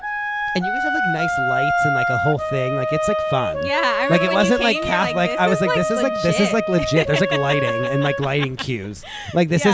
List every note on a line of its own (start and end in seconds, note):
0.00 0.59 G#5
0.59 1.17 F#5
1.17 2.35 F5
2.36 3.53 D#5
3.53 4.71 C#5
4.72 7.05 D#5
7.05 8.22 C#5